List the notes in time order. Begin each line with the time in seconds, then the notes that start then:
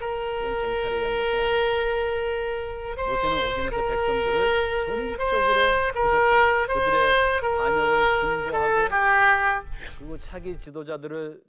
0.00 A#4
2.97 C5
3.71 A#4
5.18 C5
5.95 A#4
6.67 C5
7.42 A#4
8.52 A4
8.90 G4